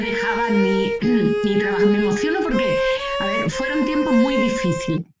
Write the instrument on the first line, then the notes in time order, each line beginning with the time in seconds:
violin
0.00 A#4
1.01 G#4
2.51 C5
2.98 C#5
3.50 C5